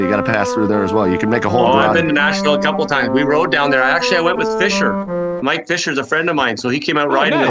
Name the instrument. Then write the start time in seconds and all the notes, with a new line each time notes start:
bassoon
0.00 C4
0.37 B3
0.70 A3
1.46 F3
2.17 G3
2.90 C3
3.59 C4
3.98 B3
4.34 A3
4.69 G3
5.06 F3